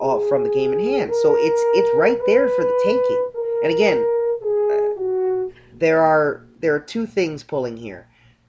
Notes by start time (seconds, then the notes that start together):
0.00 G#4
1.08 A#4
2.19 B4
3.34 A#4
4.41 G#4
4.96 F#4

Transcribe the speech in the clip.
from the game in hand. So it's it's right there for the taking. And again, uh, there are there are two things pulling here.